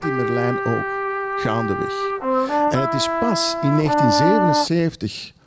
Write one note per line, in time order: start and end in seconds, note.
0.02 2.21 G4
2.21 2.48 C4
2.48 2.74 D4
2.74 3.84 E4
3.87 4.68 D4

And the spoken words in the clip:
die Merlijn ook gaandeweg. En het is pas in 1977,